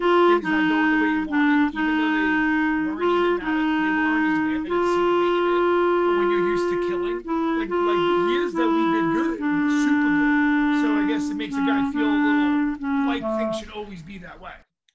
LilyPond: \new Staff \with { instrumentName = "clarinet" } { \time 4/4 \tempo 4 = 141 f'4 dis'2 d'4 | dis'2. f'4 | dis'2. f'4~ | f'1~ |
f'4 e'4 f'2 | e'2 d'2~ | d'2. cis'4 | d'2 cis'4 a4 | }